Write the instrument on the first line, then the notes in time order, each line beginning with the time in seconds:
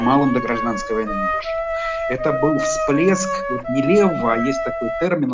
flute
0.00 C#5
1.05 D#5
1.43 E5
2.17 D#5
2.88 C#5
3.63 E5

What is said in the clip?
малым до гражданской войны не дошло. Это был всплеск вот не левого, а есть такой термин